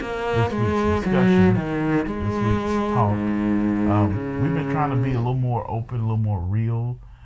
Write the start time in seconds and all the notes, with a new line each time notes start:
0.00 A#3
0.50 G#3
1.05 F#3
1.55 D#3
2.06 G#3
3.08 G#2
4.12 C#3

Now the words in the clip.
this week's discussion, this week's talk. Um, we've been trying to be a little more open, a little more real